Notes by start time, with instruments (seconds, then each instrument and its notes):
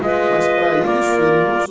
0.00 double bass G#3, horn F4, clarinet B4, trumpet D#5
0.84 double bass A#3, clarinet A#4, trumpet D5